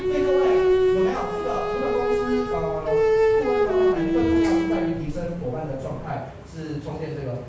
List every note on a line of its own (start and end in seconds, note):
0.00 1.13 F#4
1.14 2.84 G#4
2.87 3.43 A4
3.43 3.69 G#4
3.69 3.95 F#4
3.95 5.08 E4